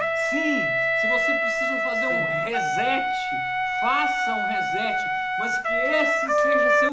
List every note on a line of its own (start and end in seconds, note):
0.00 2.50 E5
2.52 5.64 F#5
5.64 6.26 E5
6.28 6.89 D5